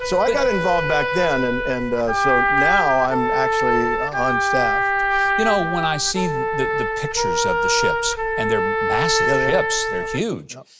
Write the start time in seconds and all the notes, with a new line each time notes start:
0.00 B4
2.06 G4
3.10 A4
4.11 G4
6.14 A4
7.15 A#4
8.16 A4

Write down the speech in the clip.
So I got involved back then, and and uh, so now I'm actually on staff. You know, when I see the, the pictures of the ships, and they're massive Yeah, they are. ships, they're huge.